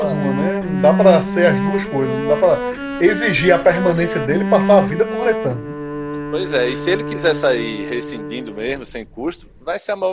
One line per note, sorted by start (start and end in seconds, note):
0.00 0.61 G3
0.64 1.23 F#3
1.23 1.84 G3
1.84 2.44 A3
2.44 2.75 B3
2.75 3.04 C#4
3.04 3.35 D4
3.39 3.65 C#4
3.65 3.96 B3
3.98 4.28 A3
4.28 4.89 G3
4.89 5.50 A3
5.52 8.73 D3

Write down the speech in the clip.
duas, uma, né? Não dá para ser as duas coisas. Não dá para exigir a permanência dele e passar a vida cornetando. Né? Pois é, e se ele quiser sair rescindindo mesmo, sem custo, vai ser a maior